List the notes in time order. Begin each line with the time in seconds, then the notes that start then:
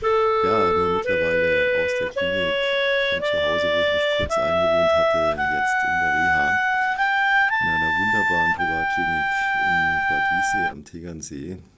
0.02 A4
1.04 B4
2.15 C#5
3.20 D5
4.29 E5
5.36 F#5
6.96 G5
7.49 A5
8.57 G5